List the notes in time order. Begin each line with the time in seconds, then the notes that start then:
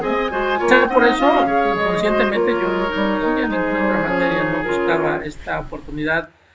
0.00 C4 G#4 D#5 G#5
0.30 G#3 F#4 C5
0.56 A#3 F4 C#5
0.87 C4 D#4 D#5 F#5
1.18 C#4 F4 F5
1.30 F#4
1.46 G#4 C#5
1.75 G#3 D#5
2.03 F#4 C5
2.31 A#3 F4 A#4 C#5
2.61 G#3
2.88 D#4
2.95 G3
3.19 D#3
3.47 G#3 G#4 C5
3.77 G3
4.05 F3 C#4 C#5
4.35 D#4
4.62 C#3 F4 A#4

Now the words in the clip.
¿no? Quizá por eso inconscientemente yo no tenía ninguna otra materia, no buscaba esta oportunidad